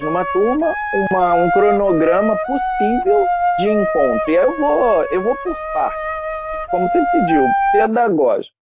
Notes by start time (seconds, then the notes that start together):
0.00 C#5
0.60 G#5
1.18 F5
1.84 D#5
2.44 F#5
3.04 F5
3.65 D#5
4.24 C#5
5.45 D#5
6.67 F5
7.27 G5